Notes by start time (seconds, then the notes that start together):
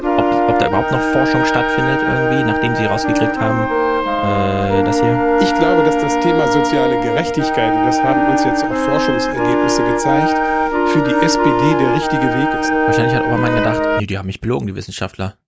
0.00 D4 F4 A#4 F5
0.69 D#4 G5
2.03 D#3
2.70 D#4
3.03 D4
3.35 C4 C5
3.68 A#3
4.04 G#3 F5
4.68 A#3 D4 A#4
7.35 D#4 G5
8.03 D4
8.69 C4 C5 G#5
9.35 D4 F4 A#4
10.02 D#4 G5
10.70 D4 F4 A#5
11.01 D#4
11.35 F4
11.70 G#5
11.99 D#4 G5
12.69 D#3
13.34 G#3 B4 D#5
13.69 A#4